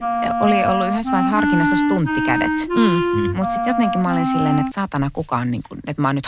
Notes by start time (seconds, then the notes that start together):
0.00 A#3
1.02 C4
1.32 D4
2.03 D#4
2.66 F4
3.39 A#3
4.04 C4